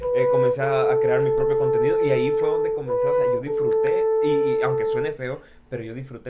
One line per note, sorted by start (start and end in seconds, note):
0.00 0.58 B4
0.58 2.86 A4
2.86 3.44 B4
3.46 5.19 A4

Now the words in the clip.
eh, comencé a, a crear mi propio contenido y ahí fue donde comencé, o sea, yo disfruté, y, y aunque suene feo, pero yo disfruté